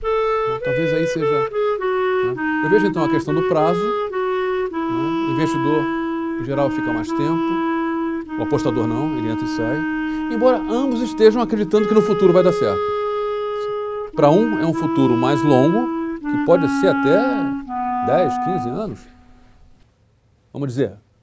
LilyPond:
\new Staff \with { instrumentName = "clarinet" } { \time 4/4 \tempo 4 = 102 a'4 b'4 a'8 gis'8 fis'4 | dis'4 e'8 fis'8 gis'4 fis'4 | e'2. dis'4 | e'2 dis'2~ |
dis'1 | gis'1 | dis'4 e'2~ e'8 d'8 | cis'2 b2 | }